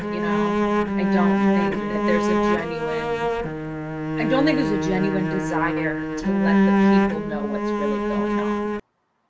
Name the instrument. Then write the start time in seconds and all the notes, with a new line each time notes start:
cello
0.00 G#3
0.86 G3
1.74 G#3
2.59 A#3
3.44 D#3
6.23 G3
7.10 G#3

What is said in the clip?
You know, I don't mm, think be. that there's a genuine. I don't think there's a genuine desire to let the people know what's really going on.